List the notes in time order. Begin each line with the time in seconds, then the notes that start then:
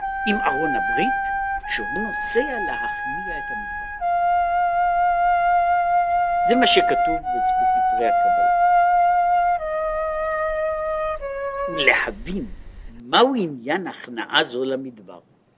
0.00 G5
1.62 G#5
3.99 F5
7.20 F#5
8.00 F5
9.58 D#5
11.19 C#5